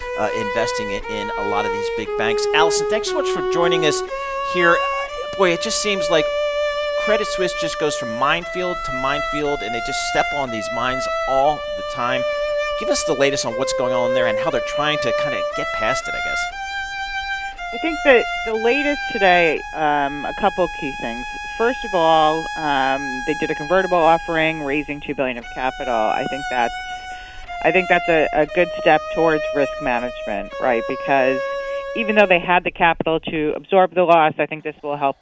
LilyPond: \new Staff \with { instrumentName = "violin" } { \time 4/4 \tempo 4 = 59 b'4 ais'4 gis'4 fis'4 | cis''4 d''2.~ | d''16 e''4 f''4 e''4 d''8.~ | d''4~ d''16 c''4 d''4 e''8 f''16~ |
f''16 g''4 f''4 g''4 gis''8.~ | gis''1~ | gis''4 fis''2 f''4 | dis''2 cis''2 | }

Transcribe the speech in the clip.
uh, investing in, in, a lot of these big banks. Alison, thanks so much for joining us here. Boy, it just seems like Credit Suisse just goes from minefield to minefield, and they just step on these mines all the time. Give us the latest on what's going on there and how they're trying to kind of get past it, I guess. I think that the latest today, um, a couple key things. First of all, um, they did a convertible offering, raising two billion of capital. I think that's, I think that's a, a good step towards risk management, right? Because even though they had the capital to absorb the loss, I think this will help